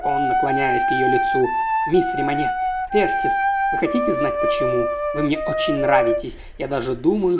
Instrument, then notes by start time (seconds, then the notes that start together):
flute
0.00 F#5
0.47 G5
1.42 A5
1.91 F#5
2.89 G5
3.84 D5
5.31 D#5
5.76 D5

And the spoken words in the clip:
он, наклоняясь к ее лицу,– «мисс Ремонет, Персис, вы хотите знать почему? Вы мне очень нравитесь. Я даже думаю,